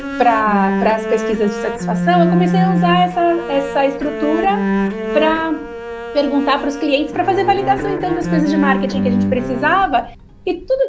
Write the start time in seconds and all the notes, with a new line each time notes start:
0.00 C#4
0.45 G3
0.91 A3
1.34 A#3
1.79 F3
3.11 A#3
4.04 A3
4.48 G3
4.91 A3
5.37 A#3
7.12 A#2
7.55 C3
7.80 D3
8.00 D#3
8.23 F3
8.44 G3
8.92 G2
9.35 C3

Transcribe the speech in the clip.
para as pesquisas de satisfação, eu comecei a usar essa, essa estrutura para perguntar para os clientes, para fazer validação então das coisas de marketing que a gente precisava. E tudo